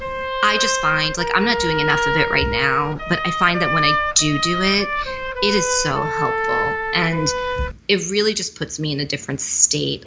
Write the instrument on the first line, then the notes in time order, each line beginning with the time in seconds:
oboe
0.00 C5
1.17 A#4
2.98 D#5
3.53 D5
4.17 D#5
4.78 D5
5.05 C5
5.35 B4
5.94 A4
7.11 B4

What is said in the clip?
I just find like I'm not doing enough of it right now, but I find that when I do do it, it is so helpful. And it really just puts me in a different state.